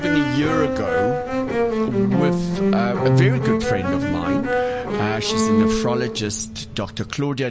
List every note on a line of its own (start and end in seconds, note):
0.00 0.42 D4
0.45 0.86 C4
0.86 1.26 B3
1.26 1.48 C4
1.50 1.70 A#3
1.70 1.91 A3
1.91 2.12 G3
2.12 2.54 F3
2.54 2.96 G3
2.98 3.40 C3
3.41 3.61 A3
3.61 3.81 B3
3.81 4.01 C#4
4.01 4.22 D4
4.22 4.43 C#4
4.44 4.86 B3
4.88 5.29 G#3
5.29 6.13 A3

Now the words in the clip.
than a year ago with uh, a very good friend of mine. Uh, she's a nephrologist, Dr. Claudia